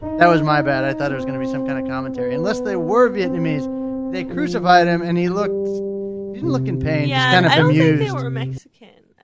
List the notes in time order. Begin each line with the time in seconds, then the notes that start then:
0.01 D#4
1.08 C4
2.14 B3
3.21 C4
4.30 F3
5.36 G3
6.41 C3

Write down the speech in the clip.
That was my bad. I thought it was going to be some kind of commentary. Unless they were Vietnamese, they crucified him, and he looked. He didn't look in pain, yeah, just kind of I don't bemused. think they were Mexican.